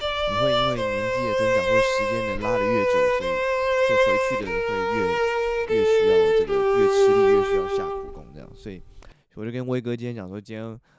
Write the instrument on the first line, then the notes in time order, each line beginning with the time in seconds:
violin
0.00 D5
0.76 C5
2.41 B4
3.20 C5
4.45 A#4
5.68 A4
6.47 G4